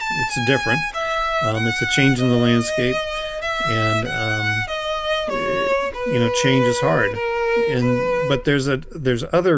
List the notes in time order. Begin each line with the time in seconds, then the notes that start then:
0.00 A5
0.30 G#5
0.94 E5
1.54 F#5
2.17 D#5
3.41 E5
4.05 F#5
4.67 D#5
5.29 C#5
5.93 B4
7.14 A#4
7.81 B4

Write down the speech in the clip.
it's different. Um, it's a change in the landscape, and um, eh, you know, change is hard. And but there's a there's other